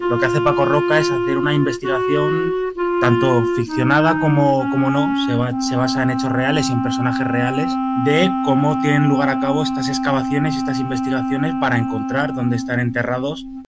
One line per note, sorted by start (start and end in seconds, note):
0.00 1.80 F4
1.81 2.72 F#4
2.75 3.65 F4
3.65 4.53 D#4
4.53 5.44 C#4
5.47 13.65 C4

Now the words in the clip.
Lo que hace Paco Roca es hacer una investigación tanto ficcionada como, como no, se, va, se, basa en hechos reales y en personajes reales de cómo tienen lugar a cabo estas excavaciones, estas investigaciones para encontrar dónde están enterrados